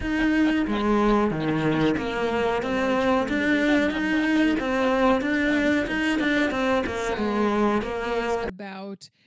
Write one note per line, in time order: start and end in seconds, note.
0.00 0.66 D#4
0.67 1.30 G#3
1.30 1.96 D#3
1.97 2.62 A#3
2.62 3.27 C4
3.28 3.90 D4
3.90 4.55 D#4
4.59 5.21 C4
5.21 5.86 D4
5.87 6.19 D#4
6.19 6.50 D4
6.50 6.83 C4
6.86 7.17 A#3
7.17 7.82 G#3
7.82 8.47 A#3